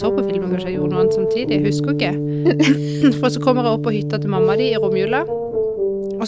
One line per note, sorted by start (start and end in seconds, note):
0.00 0.47 G3
0.48 0.72 F#3
0.73 0.94 D3
0.94 1.42 A3
1.44 4.32 D3
4.34 5.27 A3
5.27 5.51 A#3
5.52 5.76 A3
5.76 6.23 G3